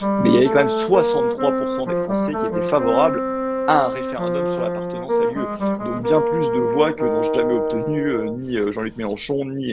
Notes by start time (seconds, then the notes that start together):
0.00 G3
0.42 A3
0.91 A#3
1.36 C4
1.86 F3
2.08 G3
2.32 A3
2.50 F3
2.77 C4
4.17 F3
5.07 A#3
5.35 G#3
5.59 G3
5.77 G#3
6.02 A#3
6.97 D#3